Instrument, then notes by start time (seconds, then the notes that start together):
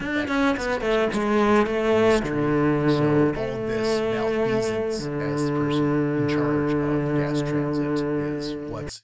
cello
0.00 D4
0.28 C#4
0.56 B3
0.80 A3
1.13 G#3
1.66 A3
2.22 D3
3.35 A3
4.99 D3